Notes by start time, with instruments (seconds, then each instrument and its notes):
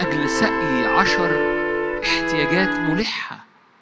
0.00 bassoon C3, clarinet E4, oboe A4, flute C5
1.01 bassoon D3, clarinet F4, flute B4
2.01 bassoon E3, clarinet E4, oboe G#4
2.51 clarinet D4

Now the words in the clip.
أجل سقي عشر احتياجات ملحة